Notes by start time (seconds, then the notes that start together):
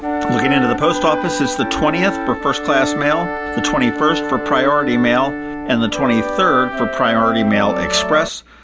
0.00 D4 A4 F#5
0.38 C4
0.79 B3 B4 G5
1.58 C#4 E4 A4
2.36 D4 F#5
3.93 D3
5.89 B3 G4 D5
6.70 C4 E5
7.50 F#3 A4 D5
7.90 A3